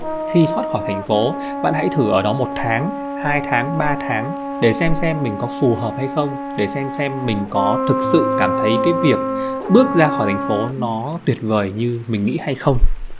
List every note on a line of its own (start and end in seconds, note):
0.00 1.06 D#4
1.06 7.49 C#4
7.50 9.64 C4
9.65 10.71 C#4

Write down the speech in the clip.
khi thoát khỏi thành phố, bạn hãy thử ở đó một tháng, hai tháng, ba tháng để xem xem mình có phù hợp hay không, để xem xem mình có thực sự cảm thấy cái việc bước ra khỏi thành phố nó tuyệt vời như mình nghĩ hay không